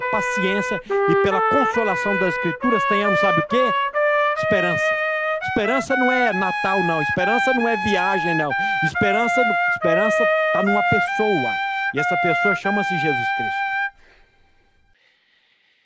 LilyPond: \new Staff \with { instrumentName = "trumpet" } { \time 4/4 \tempo 4 = 138 b'2 g'4 a'4 | b'2 cis''4 d''4 | cis''4 d''4 dis''2~ | dis''8 fis''8 e''8 fis''4 gis''4.~ |
gis''8 g''4 gis''2 g''8~ | g''8 f''2 dis''4.~ | dis''8 f''4 g''2 f''8~ | f''4 g''2. | }